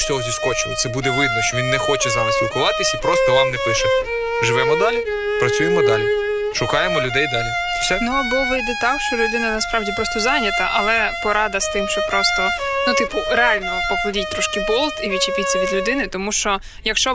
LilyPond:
\new Staff \with { instrumentName = "violin" } { \time 4/4 \tempo 4 = 119 dis''2 f''4 dis''4 | cis''4 dis''4 c''4 cis''8 c''8 | ais'2 gis'2~ | gis'4 dis''4 f''2 |
fis''4 gis''2 f''4~ | f''2. dis''4 | f''4 cis''4 dis''4 f''4 | dis''2 cis''2 | }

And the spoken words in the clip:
всього зіскочили. Це буде видно, що він не хоче з вами спілкуватись і просто вам не пише. Живемо далі, працюємо далі. Шукаємо людей далі. Все? Ну або вийде так, що людина насправді просто зайнята, але порада з тим, що просто, ну, типу, реально покладіть трошки болт і відчепіться від людини, тому що якщо